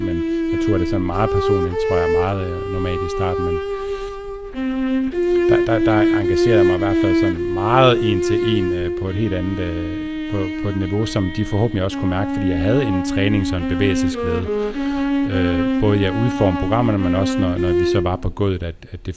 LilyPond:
\new Staff \with { instrumentName = "viola" } { \time 4/4 \tempo 4 = 106 e'2 g'4 a'4 | g'1 | c'4 f'4 e'4 f'4 | e'4 f'2. |
dis'1~ | dis'4 cis'2. | c'4 ais8 gis8 cis'4 c'4 | cis'2 c'4 f'4 | }